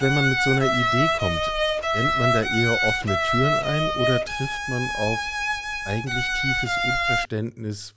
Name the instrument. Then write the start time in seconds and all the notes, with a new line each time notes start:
violin
0.00 F#5
0.60 E5
1.19 D#5
1.82 E5
2.42 F#5
3.07 E5
3.63 D#5
4.26 G#5
6.06 F#5
6.65 F5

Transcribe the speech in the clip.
wenn man mit so einer Idee kommt? Rennt man da eher offene Türen ein oder trifft man auf eigentlich tiefes Unverständnis,